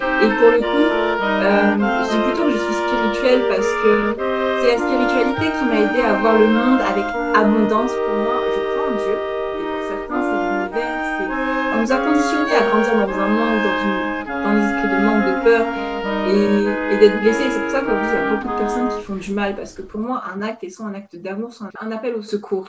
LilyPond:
<<
  \new Staff \with { instrumentName = "clarinet" } { \time 4/4 \tempo 4 = 101 c''4 d''4 dis''8 g''8 f''8 dis''8 | d''2 ais'4 dis''4 | f''4 g''2 f''4~ | f''8 dis''2.~ dis''8~ |
dis''4 f''4 g''4 gis''4 | f''4 g''4 gis''2 | f''2. dis''8 cis''8 | b'4 ais'2 gis'4 | }
  \new Staff \with { instrumentName = "oboe" } { \time 4/4 g'8 a'8 ais'2 c''4 | ais'2 d''4 c''4 | ais'2 c''2 | ais'1~ |
ais'2. c''4 | cis''2 c''2 | gis'2 ais'2 | gis'2 g'4 dis'4 | }
  \new Staff \with { instrumentName = "clarinet" } { \time 4/4 dis'4 f'4 dis'8 d'8 c'8 f'8~ | f'4. g'8 gis'4 g'4 | f'4 dis'2. | d'4 g'2.~ |
g'4 f'4 dis'2 | gis'4 ais'4 dis'2 | cis'2. dis'4~ | dis'4 e'4 dis'8 cis'8 b4 | }
  \new Staff \with { instrumentName = "bassoon" } { \time 4/4 c'4 ais8 a8 g4 a4 | ais2. c'4 | d'4 dis'8 d'8 c'8 ais8 gis4 | ais4 dis2. |
dis'4 d'4 dis'4 c'4 | cis'4 ais4 gis2 | cis4 cis'8 c'8 ais8 gis8 g4 | gis4 cis4 dis4 gis4 | }
>>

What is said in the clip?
Et pour le coup, euh, je dis plutôt que je suis spirituelle parce que c'est la spiritualité qui m'a aidé à voir le monde avec abondance. Pour moi, je crois en Dieu, et pour certains, c'est l'univers. C'est on nous a conditionnés à grandir dans un manque, dans une dans des esprits de manque, de peur et, d'être blessé. C'est pour ça qu'aujourd'hui, il y a beaucoup de personnes qui font du mal parce que pour moi, un acte est soit un acte d'amour, soit un appel au secours,